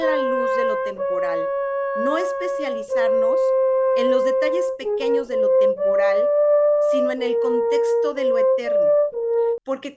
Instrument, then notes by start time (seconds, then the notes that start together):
horn
0.00 C5
0.96 C#5
2.88 C5
4.81 G#4
5.00 A#4
5.29 C5
5.76 D5
7.17 A#4
8.14 C5
8.64 D5
9.12 A#4